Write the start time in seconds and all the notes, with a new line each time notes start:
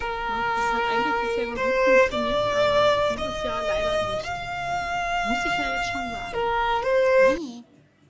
0.00 A#4
1.56 C5
2.11 D5
3.17 D#5
4.23 F5
6.33 A#4
6.83 C5